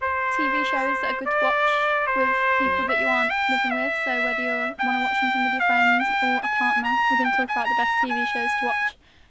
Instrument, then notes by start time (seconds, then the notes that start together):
trumpet
0.01 C5
1.24 D5
2.06 C5
2.88 E5
3.30 G5
3.70 E5
4.78 G5
5.59 F5
5.99 G5
6.42 G#5
6.84 A#5
7.24 G5
7.47 G#5
7.64 A#5
8.08 G#5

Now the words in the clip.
TV shows that are good to watch with people Mm. that you aren't living with. So whether you want to watch something with your friends or a partner, we're going to talk about the best TV shows to watch